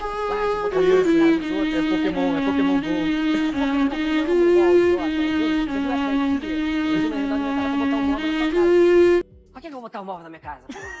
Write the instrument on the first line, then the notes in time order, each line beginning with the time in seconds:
viola
0.00 G#4
0.71 F#4
1.04 E4
1.40 D#4
2.13 C#4
2.82 D#4
3.52 C#4
3.92 D#4
4.26 F4
4.97 D#4
5.67 C#4
6.42 D#4
7.11 C#4
8.17 D#4
8.51 F4